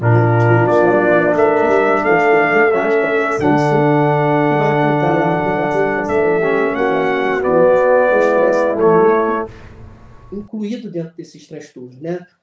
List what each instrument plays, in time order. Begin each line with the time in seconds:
0.00 tuba A#2, trombone D4, horn F4, trumpet A#4
0.66 tuba A#3, trumpet D5
1.33 tuba A3, horn A#4, trumpet E5
1.68 tuba G3
2.02 tuba A3, horn A4, trumpet F5
2.71 trombone C#4, trumpet E5
3.38 tuba D3, trombone D4, trumpet F#5
5.04 tuba E3
5.43 tuba F#3
5.72 tuba G3
6.08 tuba A3, trumpet E5
6.38 trombone C#4, horn G4
6.74 tuba A#3, horn F#4, trumpet F#5
7.40 trombone B3, tuba B3, trumpet D5
8.10 tuba G#3, horn E4
8.74 tuba A3, trumpet C#5
8.80 trombone A3